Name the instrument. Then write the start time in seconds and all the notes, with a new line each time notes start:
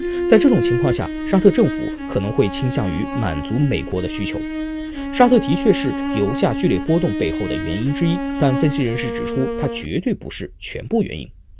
viola
0.00 F4
1.00 D#4
1.97 C#4
3.95 D#4
4.94 C#4
6.87 D#4
7.87 C#4
8.86 A#3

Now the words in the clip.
在这种情况下，沙特政府可能会倾向于满足美国的需求。沙特的确是油价剧烈波动背后的原因之一，但分析人士指出，它绝对不是全部原因。